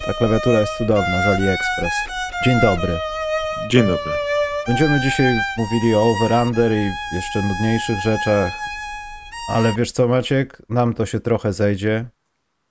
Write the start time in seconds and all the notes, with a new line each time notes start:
0.00 D#5
0.95 F5
1.39 F#5
1.83 G#5
2.08 F#5
2.32 F5
2.77 D#5
3.74 D5
4.65 G5
5.57 A#5
6.53 G#5
9.31 A#5